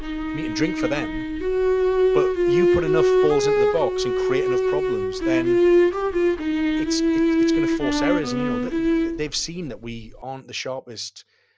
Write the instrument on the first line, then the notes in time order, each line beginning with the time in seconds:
viola
0.00 D#4
1.40 F#4
2.35 F4
2.84 F#4
3.29 G#4
3.77 F#4
5.21 E4
5.44 F4
5.92 G4
6.13 F4
6.38 D#4
6.86 E4
7.79 D4
8.22 B3
8.71 E4